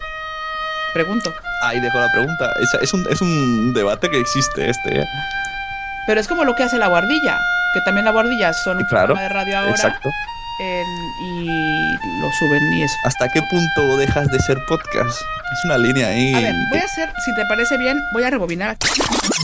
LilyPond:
\new Staff \with { instrumentName = "oboe" } { \time 4/4 \tempo 4 = 105 dis''2~ dis''8 f''8 g''4 | f''4 dis''2 d''4 | g''2. f''4~ | f''1 |
g''4. gis''8 ais''2 | g''4 a''2 g''4~ | g''4 f''8 dis''8 d''8 dis''8 f''4 | g''2 f''2 | }